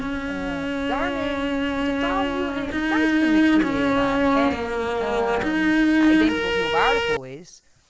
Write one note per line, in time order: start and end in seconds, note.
0.00 2.69 C#4
2.71 3.61 D#4
3.62 4.52 C#4
4.52 5.41 A#3
5.42 6.28 D#4
6.28 7.17 A#4